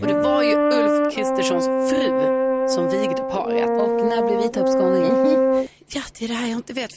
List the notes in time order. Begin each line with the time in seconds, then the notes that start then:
0.01 D4
1.14 C4
3.41 A#3
4.52 C4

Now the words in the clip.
Och det var ju Ulf Kristerssons fru som vigde paret. Och när blev E-Type skåning? Ja, det är det här jag inte vet.